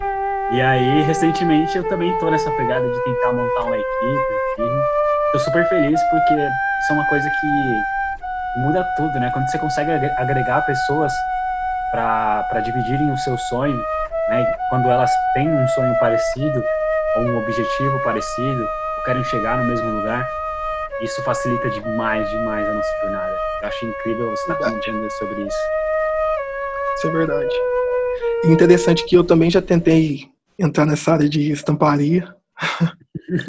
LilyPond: \new Staff \with { instrumentName = "flute" } { \time 4/4 \tempo 4 = 66 g'2 a'4 b'4 | c''4 d''4 e''8 f''8 g''4~ | g''4 fis''2.~ | fis''2. dis''8 e''8 |
fis''4 e''4 dis''4 cis''4 | dis''2. cis''4 | dis''2 cis''2 | dis''4 cis''4 b'4 ais'4 | }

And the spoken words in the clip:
E aí, recentemente, eu também estou nessa pegada de tentar montar uma equipe, um. Estou super feliz porque isso é uma coisa que, muda tudo, né? Quando você consegue agregar pessoas para dividirem o seu sonho, né? Quando elas têm um sonho parecido ou um objetivo parecido, ou querem chegar no mesmo lugar, isso facilita demais, demais a nossa jornada. Eu acho incrível você estar tá comentando sobre isso. Isso é verdade. E interessante que eu também já tentei entrar nessa área de estamparia.